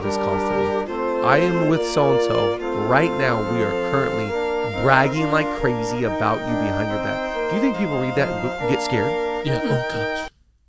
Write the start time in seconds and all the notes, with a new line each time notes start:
0.00 G3 D4 G4 A#4
0.85 A3 C4 F4 C5
1.73 A#3 D5
2.59 A3 C4 F5
3.43 F3 A4
4.26 A#3 D4 A#4
4.72 C4 D#4
5.15 D4 F4
5.58 A#3 D4
5.99 D#4 G5
6.45 D4
6.88 C4 C5
7.33 A#3
7.72 G#3 F5
8.14 F3
8.59 A#3 D4 A#4
9.44 D#3 D#4 G5